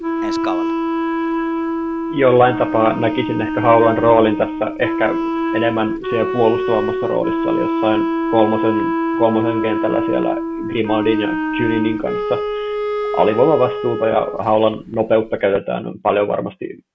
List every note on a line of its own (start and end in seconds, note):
0.00 2.40 E4
2.41 4.79 D#4
4.79 5.99 E4
5.99 7.19 F#4
7.20 10.80 E4
10.81 12.01 D#4
12.02 14.42 G#4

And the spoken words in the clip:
ensi kaudelle? Jollain tapaa näkisin ehkä Haulan roolin tässä ehkä enemmän siellä puolustavammassa roolissa, eli jossain kolmosen, kolmosen kentällä siellä Grimaldin ja Juninin kanssa alivoimavastuuta ja haulan nopeutta käytetään paljon varmasti